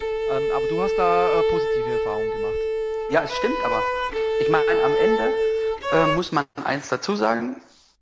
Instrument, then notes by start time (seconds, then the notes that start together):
violin
0.00 A4
3.29 B4
4.13 A4
5.82 C#5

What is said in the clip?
Ähm, aber du hast da äh, positive Erfahrungen gemacht. Ja, es stimmt aber. Ich meine, am Ende äh, muss man eins dazu sagen.